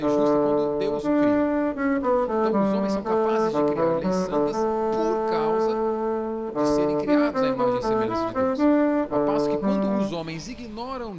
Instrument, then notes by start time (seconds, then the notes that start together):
bassoon
0.00 D3
1.02 D4
1.75 C#4
2.02 B3
2.27 A3
2.51 G3
3.03 A3
3.52 D3
3.74 E3
4.02 F#3
4.30 D3
4.51 A3
6.53 D3
7.06 D4
7.33 C4
7.56 B3
7.82 A3
8.07 E4
8.34 C4
8.56 D4
9.09 D3
9.61 G3